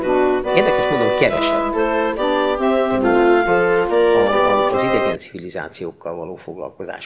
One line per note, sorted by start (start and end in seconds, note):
0.00 0.42 B2
0.00 0.43 D4
0.00 0.44 F#4
0.00 0.43 B4
0.42 1.28 B3
0.42 1.29 F#4
0.42 1.72 B4
0.42 1.28 D5
1.28 1.73 G#3
1.28 2.17 E4
1.28 1.71 E5
1.72 2.16 A3
1.72 2.15 A4
1.72 2.16 C5
2.16 2.58 B3
2.16 2.57 D4
2.16 3.01 G4
2.16 2.59 D5
2.57 3.42 C4
2.57 3.01 C4
2.57 3.02 E5
3.01 3.44 A3
3.01 3.44 F4
3.01 3.88 F5
3.42 3.88 F3
3.42 4.27 F4
3.42 3.89 A4
3.88 4.30 A#3
3.88 4.27 A#4
3.88 4.73 D5
4.27 4.71 B3
4.27 5.12 G4
4.27 4.69 D5
4.71 5.14 C4
4.71 5.15 C5
4.71 5.15 D#5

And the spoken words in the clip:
Érdekes módon kevesebb. Én úgy látom a, a, az idegen civilizációkkal való foglalkozás.